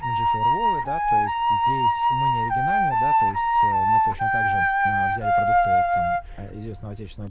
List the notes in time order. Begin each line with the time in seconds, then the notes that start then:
0.00 A#5
0.84 G#5
1.26 A#5
2.49 G5
2.90 A5
3.34 A#5
3.72 A5
4.18 G5
5.20 F5